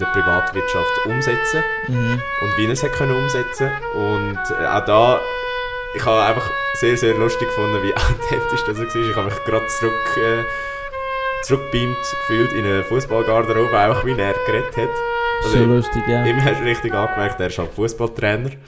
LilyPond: \new Staff \with { instrumentName = "oboe" } { \time 4/4 \tempo 4 = 110 fis'4 b'4 a'4. b'8 | cis''4 b'4. gis'8 ais'4 | fis'4 b'2 cis''4~ | cis''4 b'2 ais'4 |
dis''4 cis''2. | c''4 cis''2. | b'8 cis''4 b'16 ais'16 b'4 ais'4~ | ais'4 gis'2 fis'4 | }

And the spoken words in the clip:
der Privatwirtschaft umsetzen mhm. und wie er es hat können umsetzen. Und äh, auch da ich habe einfach sehr sehr lustig gefunden wie authentisch das war. Ich habe mich gerade zurück äh, zurückbeamt gefühlt in eine Fußballgarderobe einfach wie er geredet hat Also, Schon lustig, ja. Ihm hast du richtig angemerkt, er ist halt Fußballtrainer.